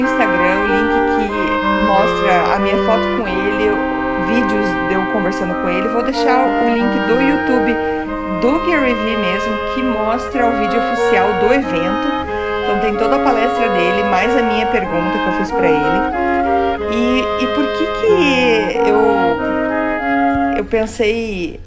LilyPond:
<<
  \new Staff \with { instrumentName = "flute" } { \time 4/4 \tempo 4 = 93 c''4 g'4 c''4 d''4~ | d''4 c''2.~ | c''8 dis''4 f''4 g''4.~ | g''8 dis''2.~ dis''8 |
f''4 fis''4 gis''4. fis''8 | f''2 fis''4 gis''4 | fis''4 f''4 dis''2 | gis''4 fis''8 f''8 dis''4 f''4 | }
  \new Staff \with { instrumentName = "oboe" } { \time 4/4 g'2 c''2 | b'4 g'2.~ | g'4. ais'2~ ais'8~ | ais'8 c''2.~ c''8 |
cis''2 dis''4 c''4 | cis''2. c''4 | ais'4 gis'8 ais'8 c''2~ | c''4 ais'4. gis'4. | }
  \new Staff \with { instrumentName = "clarinet" } { \time 4/4 dis'4 d'4 dis'4 gis'4 | g'8 f'8 dis'2.~ | dis'4. d'4 dis'4.~ | dis'2 gis'2~ |
gis'4 ais'4 dis'4 gis'4~ | gis'2 ais'4 dis'4 | cis'8 dis'8 f'8 g'8 gis'2 | f'8 dis'8 cis'4 dis'4 cis'4 | }
  \new Staff \with { instrumentName = "bassoon" } { \time 4/4 c'4 ais4 gis8 g8 f4 | g4 c2.~ | c8 c'4 ais8 gis8 g8 f8 dis8~ | dis8 gis2.~ gis8 |
cis'8 c'8 ais4 c'4 gis4 | cis'4 b4 ais4 gis4 | ais8 c'8 cis'4 gis2 | f4 ais4 c'4 cis'4 | }
>>